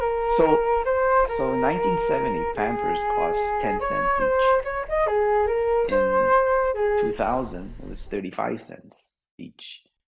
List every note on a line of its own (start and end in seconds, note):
0.00 0.84 A#4
0.85 1.27 C5
1.28 2.54 A#4
2.56 3.80 G#4
3.80 4.19 C#5
4.19 4.61 C5
4.64 4.85 C#5
4.88 5.07 D#5
5.07 5.46 G#4
5.46 5.88 A#4
5.90 6.74 C5
6.74 7.16 G#4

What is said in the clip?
So, so 1970 Pampers cost 10 cents each. In 2000, it was 35 cents each.